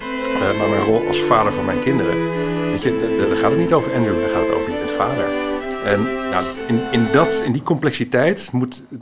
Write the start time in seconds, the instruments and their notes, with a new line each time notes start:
0.00 cello A3, viola C4, violin B4 C5
0.47 viola E4, violin A4
0.92 cello D3, viola F4, violin B4
1.41 viola B3
1.85 cello E3, viola E4, violin G#4
2.34 viola D4
2.79 cello A2, viola C4, violin E4 A4
3.71 cello A3, viola E4, violin A4 C5
4.68 cello B3, viola D4, violin D5
5.14 violin G4
5.60 viola C4, cello C4, violin E5
6.55 cello A3, violin A4 F#5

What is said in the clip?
Uh, maar mijn rol als vader van mijn kinderen, weet je, daar gaat het niet over Andrew, dan gaat het over je bent vader. En nou, in, in, dat, in die complexiteit moet